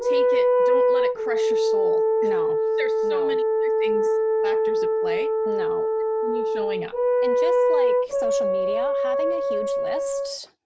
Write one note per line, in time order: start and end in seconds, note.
0.00 1.15 B4
1.15 6.92 A4
6.92 8.08 B4
8.09 10.38 C#5